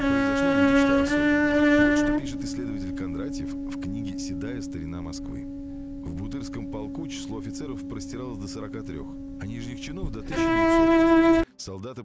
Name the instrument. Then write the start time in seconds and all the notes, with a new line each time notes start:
cello
0.00 C#4
1.08 D4
2.17 C#4
10.35 E4